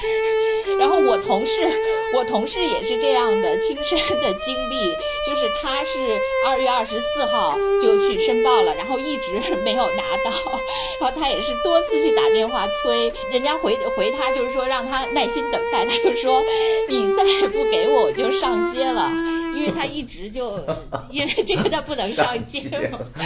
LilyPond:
\new Staff \with { instrumentName = "violin" } { \time 4/4 \tempo 4 = 96 a'4 g'4 a'2 | ais'8 a'4. d''4 dis''4 | d''4 c''2 d''4 | g'4 a'4 c''2~ |
c''2 d''4 a'4 | d''4 c''2. | ais'2 a'4 g'4 | a'4 g'8 f'8 e'2 | }